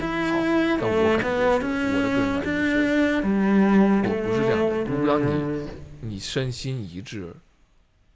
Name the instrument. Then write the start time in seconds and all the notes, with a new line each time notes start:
cello
0.00 E4
0.79 A3
1.22 B3
1.60 C#4
2.44 D4
3.23 G3
4.05 A3
4.85 D3